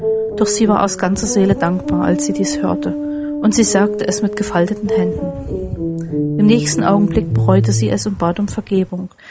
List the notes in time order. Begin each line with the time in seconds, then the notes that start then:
0.00 A3
0.31 G#3
0.64 F#3
1.25 B3
1.55 C#4
1.83 D4
3.65 G#3
4.86 A3
5.17 C#4
5.50 F#3
5.76 E3
6.09 D3
6.71 E3
7.29 A2